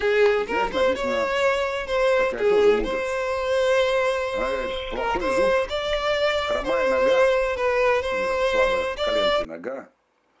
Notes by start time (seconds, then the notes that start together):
0.00 G#4
0.46 A#4
0.72 C5
0.95 C#5
1.86 C5
2.38 G#4
2.83 C5
4.95 A#4
5.20 C5
5.69 D5
6.64 C5
7.56 B4
8.02 C5
8.96 D5